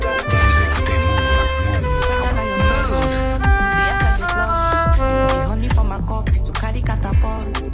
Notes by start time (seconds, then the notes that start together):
0.00 C5
0.22 D5
0.78 C5
1.82 B4
2.34 C5
2.88 C4
3.39 G4
4.20 F4
4.47 E4
4.97 C4